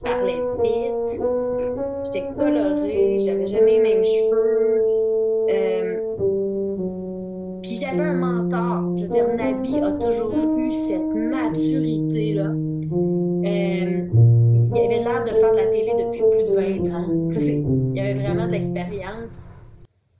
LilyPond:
\new Staff \with { instrumentName = "tuba" } { \time 4/4 \tempo 4 = 102 b4 ais4 b4 cis'4 | d'4 g4 a2~ | a2~ a8 g4 fis8~ | fis4. f2 ais8 |
c'8 d'8 ais8 dis'2 dis8~ | dis2 f2 | ais,4 ais4 a4 ais8 a8 | g8 f8 e8 d8 c4 f4 | }